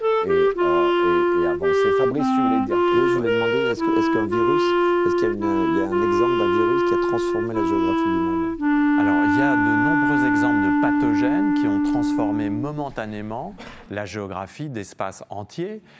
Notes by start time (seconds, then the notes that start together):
0.00 A4
0.26 G4
0.55 F4
1.59 G4
2.13 C4
2.67 F4
3.22 A#4
3.76 E4
4.28 F4
5.37 E4
5.88 F4
7.50 E4
8.57 D4